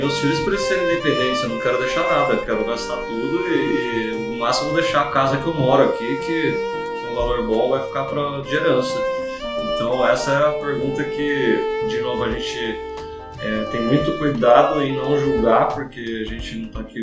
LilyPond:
\new Staff \with { instrumentName = "violin" } { \time 4/4 \tempo 4 = 121 ais'4 c''4 d''4 c''4~ | c''4 ais'2.~ | ais'4 c''4 ais'2~ | ais'1~ |
ais'4 c''2 d''4 | c''8 ais'8 a'2.~ | a'2. d''4~ | d''4 cis''4 a'2 | }